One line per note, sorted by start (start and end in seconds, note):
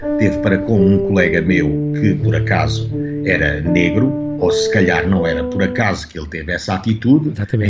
0.01 0.74 D4
0.74 1.45 G3
1.45 2.18 D3
2.20 2.90 A2
2.90 3.64 D3
3.66 4.38 D4
4.38 5.12 A3
5.14 5.84 B3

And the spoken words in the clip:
teve para com um colega meu, que por acaso era negro, ou se calhar não era por acaso que ele teve essa atitude, Exatamente.